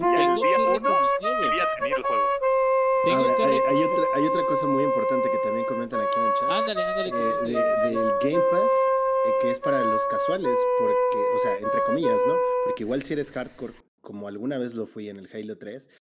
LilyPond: \new Staff \with { instrumentName = "saxophone" } { \time 4/4 \tempo 4 = 150 f'4 c''4 cis''4 dis''4~ | dis''8 cis''16 c''16 cis''4 c''2~ | c''1~ | c''2~ c''8. cis''4~ cis''16~ |
cis''8. dis''4 cis''4 dis''4 cis''16~ | cis''8. c''2.~ c''16 | cis''2 b'2~ | b'4 cis''4 b'2 | }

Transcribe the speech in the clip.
Y ya el día que 1 reconocer, güey. yo ya tenía el juego. Tengo Ahora, que hay, hay otra, hay otra cosa muy importante que también comentan aquí en el chat. Ándale, ándale. eh, de- del Game Pass, eh, que es para los casuales, porque, o sea, entre comillas, ¿no? Porque igual si eres hardcore, como alguna vez lo fui en el Halo 3,